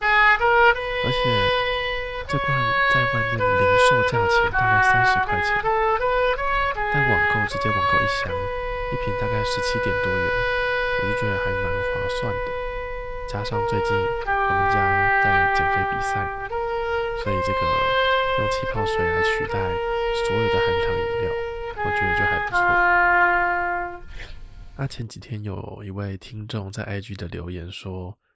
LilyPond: \new Staff \with { instrumentName = "oboe" } { \time 4/4 \tempo 4 = 80 gis'8 ais'8 b'2 cis''4~ | cis''8 b'4 ais'8 fis'4 gis'8 a'8 | b'8 cis''8 gis'4 cis''4 b'4~ | b'1~ |
b'2 ais'4 g'4~ | g'2 ais'4 c''4~ | c''4 a'4 ais'2~ | ais'4 gis'4 f'2 | }